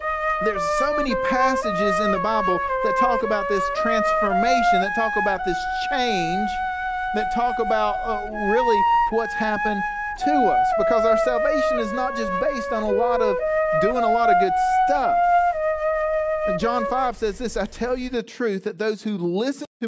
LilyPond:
\new Staff \with { instrumentName = "flute" } { \time 4/4 \tempo 4 = 112 dis''4 d''4 c''4 dis''4 | cis''4 c''4 cis''4 dis''4 | f''4 gis''4 fis''2~ | fis''2.~ fis''8 gis''8 |
ais''4 gis''2 fis''4 | e''4 dis''4 cis''2 | b'4 dis''4 f''4 fis''4 | f''4 dis''2 cis''4 | }